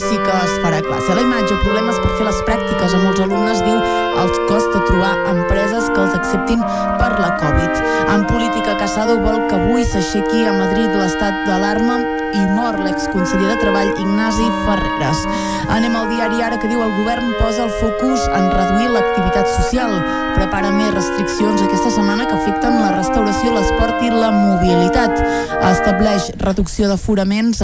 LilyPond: <<
  \new Staff \with { instrumentName = "flute" } { \time 4/4 \tempo 4 = 73 d''4 dis''4 d''2 | f''4 d''4 c''4 ais'4 | dis''2 f''2 | g''1 |
gis''4 ais''2 gis''4~ | gis''4 dis''4 f''4 fis''4 | gis''2 ais''4 g''4~ | g''4 f''2 dis''4 | }
  \new Staff \with { instrumentName = "oboe" } { \time 4/4 b'4 c''2 ais'4 | c''4. ais'4 a'8 f'4 | dis'8 f'8 g'4 c''4 ais'4~ | ais'1 |
c''4 cis''2 c''8 ais'8 | c''2 cis''2 | dis''4 cis''8 b'8 ais'2 | c''2 ais'8 gis'8 g'4 | }
  \new Staff \with { instrumentName = "clarinet" } { \time 4/4 g'2 a'4. g'8 | f'2. d'8 c'8 | ais4 dis'2 d'4 | dis'1~ |
dis'1~ | dis'4 gis'2 ais'4 | dis'4 f'2 dis'4~ | dis'2 d'4 ais4 | }
  \new Staff \with { instrumentName = "bassoon" } { \time 4/4 g4 c'4 fis4 g4 | a4 ais4 f4 ais8 gis8 | g4 c'8 ais8 gis4 ais4 | dis2. dis'8 d'8 |
c'8 ais8 gis8 g8 gis8 g8 gis4~ | gis2 cis'4 ais4 | c'4 cis'4 d'4 dis'8 d'8 | c'8 ais8 gis4 ais4 dis4 | }
>>